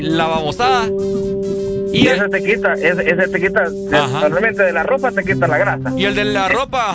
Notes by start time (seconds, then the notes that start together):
0.00 F#3
0.62 G3
5.29 C3
5.84 C4